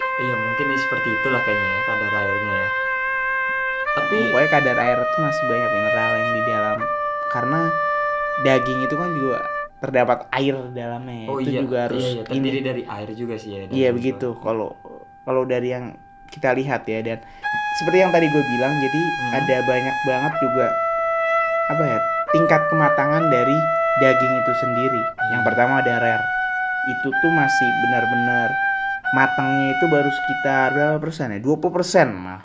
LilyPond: \new Staff \with { instrumentName = "trumpet" } { \time 4/4 \tempo 4 = 62 c''1 | d''4 dis''2 d''4~ | d''2 g''2~ | g''1~ |
g''2 gis''2~ | gis''4 e''2 d''4 | e''2 fis''2 | g''2 fis''2 | }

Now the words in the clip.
Iya, mungkin ini seperti itulah kayaknya ya kadar airnya ya. Tapi Pokoknya kadar air tuh masih banyak mineral yang di dalam karena daging itu kan juga terdapat air dalamnya ya. oh itu iya, juga harus iya, iya, ini terdiri dari air juga sih ya. Iya begitu itu. kalau kalau dari yang kita lihat ya dan seperti yang tadi gue bilang jadi Hmm. ada banyak banget juga apa ya tingkat kematangan dari daging itu sendiri. Yang Iya. pertama ada rare. Itu tuh masih benar-benar matangnya itu baru sekitar berapa persen ya? 20 persen mah.